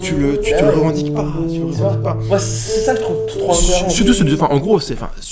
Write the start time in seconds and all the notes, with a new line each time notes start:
0.00 F#3
0.21 G#3
0.43 A3
0.88 D3
1.33 E3
1.74 A2
2.66 A3
3.34 G3
3.56 F3
3.98 G3